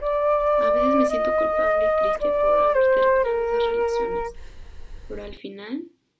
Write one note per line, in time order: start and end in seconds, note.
0.00 1.08 D5
1.08 2.17 D#5
2.20 2.74 D5
2.74 3.23 C5
3.23 4.32 A#4